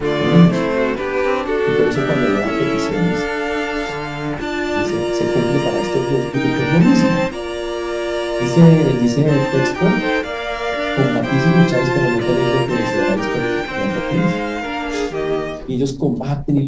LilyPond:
<<
  \new Staff \with { instrumentName = "violin" } { \time 4/4 \tempo 4 = 123 d''4 c''4 b'4 a'4 | e''2 f''2~ | f''4 a''4 ais''2~ | ais''4 g''4 a''4 ais''4~ |
ais''2. a''4 | g''4 f''2 g''4 | a''4 ais''4 a''4 g''4~ | g''4 f''2 dis''4 | }
  \new Staff \with { instrumentName = "violin" } { \time 4/4 f'4 e'8 fis'8 g'4 fis'4 | g'4 a'2.~ | a'4 d''2.~ | d''4 ais'4 c''4 d''4~ |
d''2. c''4 | ais'8 c''8 d''2 c''4~ | c''4 d''4 c''4 ais'4 | c''2 ais'8 gis'8 g'4 | }
  \new Staff \with { instrumentName = "viola" } { \time 4/4 a8 b8 c'4 d'2 | b4 e'4 d'2~ | d'4 f'2.~ | f'4 dis'2 f'4~ |
f'2. dis'8 f'8 | g'8 a'8 ais'2 g'4 | f'2 dis'8 f'8 g'8 f'8 | dis'2 d'4 ais4 | }
  \new Staff \with { instrumentName = "cello" } { \time 4/4 d4 a4 b8 c'8 d'4~ | d'4 cis'4 d'2 | d4 d'4 ais2~ | ais4 dis'8 d'8 c'4 ais4~ |
ais2. c'8 d'8 | dis'4 ais4 d'4 e'4 | f'4 ais4 c'8 d'8 dis'8 d'8 | c'8 ais8 gis4 ais4 dis4 | }
>>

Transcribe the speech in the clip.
son niños. Y por eso cuando elevan peticiones, dice, se cumple para estos dos grupos lo mismo. Dice, dice el texto, combatís y lucháis, pero no tenéis lo que deseáis porque no pedís. Y ellos combaten y